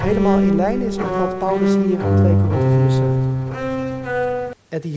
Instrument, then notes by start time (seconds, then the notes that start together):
double bass
0.00 G3
1.02 F#3
1.51 G3
2.01 G2
2.52 C3
3.53 C4
4.04 B3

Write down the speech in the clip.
helemaal in lijn is met wat Paulus hier in 2 Korinthe 4 schrijft. Eddie